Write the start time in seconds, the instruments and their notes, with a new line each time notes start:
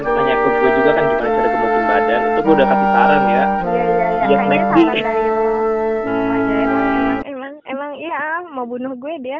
0.00 bassoon A#3, clarinet D4, oboe G4, flute D5
0.62 flute E5
1.21 bassoon A3, oboe A4, flute F5
2.43 bassoon G3, oboe A#4, flute G5
3.59 bassoon F3, oboe A4, flute F5
4.24 bassoon G3
4.80 bassoon A3, flute E5
6.02 bassoon A2, clarinet C#4
6.64 oboe G4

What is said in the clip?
nanya ke gue juga kan gimana cara gemukin badan. Itu gue udah kasih saran ya. Iya iya iya, kayaknya McD. saran dari lo. Oh iya emang emang emang emang iya mau bunuh gue dia.